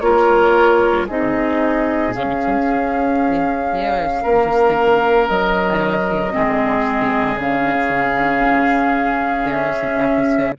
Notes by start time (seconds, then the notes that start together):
0.00 A#3 F4 A#4 C#5
1.07 C4 D#4 G#4 D#5
2.13 C#4 F5
4.22 A#3 A#4
5.28 F#3 D#5
6.31 G#3 C4 G#4
7.37 C#3 C#4 F5
9.50 C#4 E5